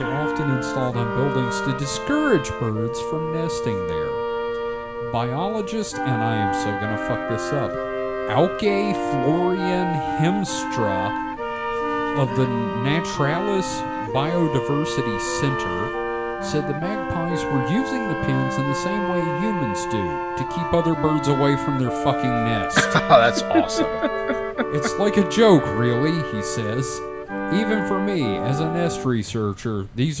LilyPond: <<
  \new Staff \with { instrumentName = "flute" } { \time 4/4 \tempo 4 = 66 ais'8 c''8 dis''2 d''4~ | d''2~ d''8 g''4 dis''8~ | dis''4. f''4 g''4 a''8~ | a''8 ais''2 a''4 ais''8~ |
ais''4. g''2~ g''8~ | g''8 a''2.~ a''8 | f''4 e''2 d''4~ | d''2 b'4 g'4 | }
  \new Staff \with { instrumentName = "oboe" } { \time 4/4 f'4 ais'4 c''4 ais'4~ | ais'2~ ais'8 g'4.~ | g'8 c''4 ais'2 c''8~ | c''8 d''4 dis''2 d''8~ |
d''2~ d''8 c''4.~ | c''2~ c''8 d''8 e''4 | d''2 cis''4 a'4~ | a'2 g'4 d'4 | }
  \new Staff \with { instrumentName = "clarinet" } { \time 4/4 d'4 g'4 f'2~ | f'2~ f'8 d'4 dis'8 | f'8 g'4 f'4 dis'8 d'8 dis'8~ | dis'8 ais'8 d'8 g'4 f'8 dis'8 f'8~ |
f'2~ f'8 e'8 d'8 e'8~ | e'8 f'2~ f'8 e'4 | a'4 ais'4 a'8 g'8 fis'4~ | fis'2 d'4 b4 | }
  \new Staff \with { instrumentName = "bassoon" } { \time 4/4 ais8 a8 g4 a4 ais4~ | ais2~ ais8 b4 c'8~ | c'4. d'4 dis'4 c'8~ | c'8 ais4 g4 c'4 ais8~ |
ais8. b16 a8 ais8 g8 c'8 ais8 a8 | g8 f4. f'8 e'8 d'16 cis'8. | d'4 g4 a4 d4~ | d2 g4 g,4 | }
>>